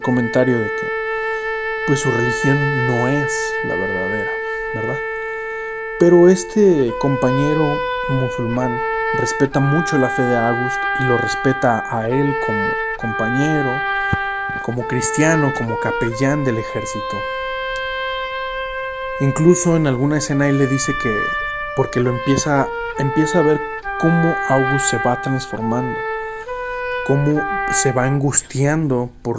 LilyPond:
\new Staff \with { instrumentName = "oboe" } { \time 4/4 \tempo 4 = 68 a'1~ | a'2.~ a'8. b'16~ | b'4.~ b'16 a'4 g'4~ g'16~ | g'4.~ g'16 a'4 g'4~ g'16~ |
g'8. a'4 ais'8 c''4.~ c''16~ | c''2. d''4~ | d''4 c''8 ais'8 a'4 g'4~ | g'4 a'4 b'4 g'4 | }